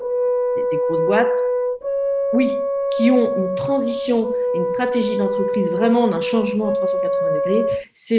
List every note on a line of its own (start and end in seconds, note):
0.00 1.80 B4
1.81 4.21 C#5
4.21 6.60 B4
6.60 7.80 C#5